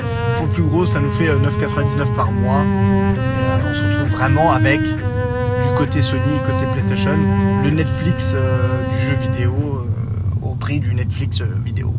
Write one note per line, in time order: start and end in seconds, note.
0.00 0.43 A#3
0.43 2.25 G#3
2.26 3.15 G3
3.15 3.61 C4
3.62 4.07 D4
4.08 4.99 D#4
5.00 5.87 B3
5.87 6.78 C4
6.80 7.71 G3
7.74 9.56 C4